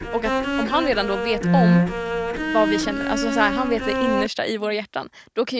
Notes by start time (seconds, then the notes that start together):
0.02 A#3
0.24 C4
0.44 C#4
0.68 C4
0.94 A#3
1.42 F3
1.87 A#3
2.36 D#4
2.82 C#4
3.79 C4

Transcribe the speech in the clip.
Och att om han redan då vet om vad vi känner, alltså så här, han vet det innersta i våra hjärtan, då kan